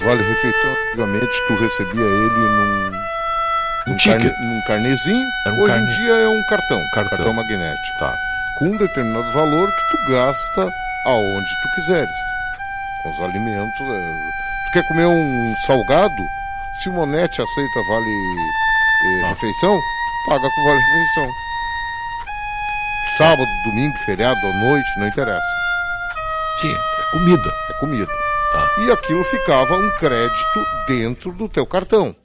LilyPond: \new Staff \with { instrumentName = "oboe" } { \time 4/4 \tempo 4 = 62 a'4 b'4 d''4 e''4 | fis''1~ | fis''4 e''2 fis''4~ | fis''4 g''2.~ |
g''2 ais''4 a''4 | ais''4 a''4 ais''4 gis''4~ | gis''4 g''4 f''4 dis''4~ | dis''4 d''4 c''8 d''8 dis''4 | }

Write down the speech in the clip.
O vale refeição, antigamente, tu recebia ele num, um num, carne, num carnezinho. Um Hoje carne... em dia é um cartão, cartão, cartão magnético. Tá. Com um determinado valor que tu gasta aonde tu quiseres. Com os alimentos. É... Tu quer comer um salgado? Se o Monete aceita vale eh, ah. refeição, tu paga com vale refeição. Sábado, domingo, feriado, à noite, não interessa. Sim, é comida. É comida. Ah. E aquilo ficava um crédito dentro do teu cartão.